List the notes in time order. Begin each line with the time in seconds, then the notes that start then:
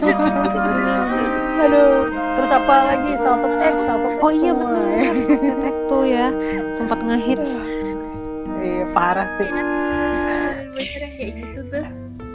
0.00 G3 A#3 D#4 D#5
0.53 F4
1.07 C4 D#4 G4
1.60 A#3
2.10 G#3 C5 F5
3.15 A#3 D4 A#4
4.22 D#3 D#4 G5
8.46 D#4
8.95 G#5
9.48 D4 F4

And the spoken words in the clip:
benar aduh. Terus apa lagi? salted egg salted egg oh iya semua. benar tetek tuh ya sempat ngehits. Iya parah sih. Iya. bener-bener yang kayak gitu tuh.